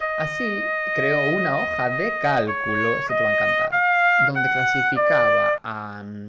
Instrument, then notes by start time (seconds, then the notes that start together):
trumpet
0.00 D#5
2.46 C#5
3.08 D#5
3.71 F5
4.34 F#5
4.95 D5